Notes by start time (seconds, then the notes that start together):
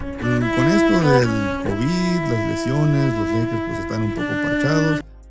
0.00 C#4
0.22 D4
0.41 E4
1.02 B3
1.23 C#4
1.69 E4
4.17 D4